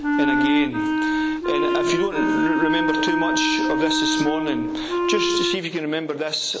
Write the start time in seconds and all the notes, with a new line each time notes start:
0.00 D4
0.70 D#4
1.40 F4
2.10 D#4
4.87 F4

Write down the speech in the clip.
and again. And if you don't remember too much of this this morning, just see if you can remember this.